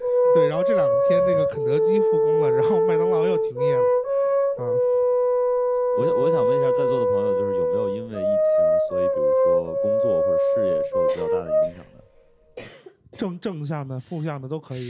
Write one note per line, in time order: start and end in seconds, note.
0.00 0.51 B4
0.51 1.52 C#5
1.53 3.55 A4
3.55 4.04 B4
4.04 4.54 C#5
4.57 8.13 B4
8.13 8.89 D#5
8.89 9.13 C#5
9.13 9.64 C5
9.64 10.91 C#5
10.91 11.16 C5
11.17 11.43 A#4
11.45 11.71 D#5